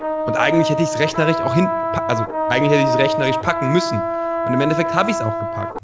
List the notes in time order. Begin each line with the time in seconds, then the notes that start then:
0.00 D#4
1.13 E4
2.29 D#4
3.43 E4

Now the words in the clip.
Und eigentlich hätte ich es rechnerisch auch hin, also eigentlich hätte ich es rechnerisch packen müssen. Und im Endeffekt habe ich es auch gepackt.